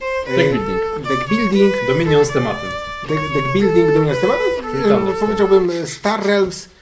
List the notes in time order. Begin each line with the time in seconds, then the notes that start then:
0.00 C5
0.26 B4
0.51 A4
1.04 D5
1.27 C#5
1.54 B4
2.05 A4
2.28 D5
3.08 C#5
3.60 A4
4.08 B4
4.62 A4